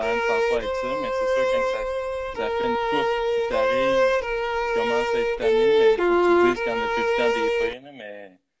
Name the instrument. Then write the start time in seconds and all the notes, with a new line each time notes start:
violin
0.01 A#4
0.60 C5
2.35 A#4
3.51 C5
4.21 A#4
5.41 A4
5.98 F4
6.55 A#4